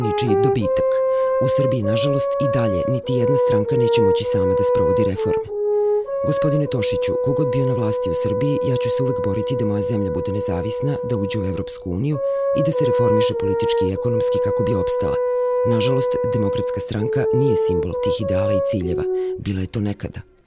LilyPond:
\new Staff \with { instrumentName = "horn" } { \time 4/4 \tempo 4 = 99 gis'8 g'8 c''2 cis''4~ | cis''4 b'4 ais'4 b'4~ | b'8 a'8 gis'4 cis''4 b'4~ | b'1~ |
b'1 | cis''4 b'4 ais'4 b'4~ | b'1 | a'4. b'8 cis''4 fis'4 | }